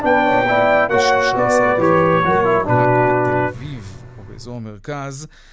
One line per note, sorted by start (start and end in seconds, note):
0.00 0.87 B3
0.00 0.44 D4
0.00 0.24 B4
0.00 0.89 G5
0.24 0.46 C#5
0.48 0.90 E4
0.48 0.91 D5
0.87 1.32 A#3
0.87 1.78 F#4
0.87 1.35 C#5
0.87 1.33 F#5
1.35 1.77 B3
1.35 2.25 B4
1.35 1.80 D5
1.77 2.21 E3
1.77 2.23 G4
1.77 2.67 C#5
2.24 2.67 F#3
2.24 2.44 F#4
2.24 2.67 A#4
2.44 2.65 E4
2.65 3.56 B2
2.65 3.53 D4
2.65 3.55 F#4
2.65 3.56 B4